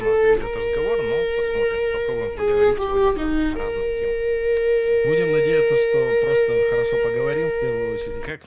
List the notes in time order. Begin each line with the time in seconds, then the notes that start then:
0.00 A4
0.41 A#4
2.37 G#4
2.77 G4
3.16 D#4
3.55 A#4